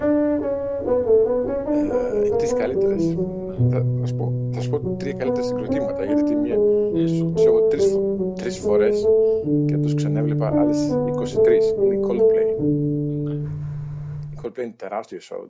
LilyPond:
\new Staff \with { instrumentName = "tuba" } { \time 4/4 \tempo 4 = 143 d'4 cis'4 b8 a8 b8 cis'8 | d'8 b8 gis8 ais8 b8 g8 e8 fis8~ | fis8 b,2. fis8~ | fis8 b4 cis'4 d'4 gis8~ |
gis8 e4 a4 g4 fis8~ | fis8 gis4 a4 d4.~ | d4 d'4 b4 a4 | g4 a4 d2 | }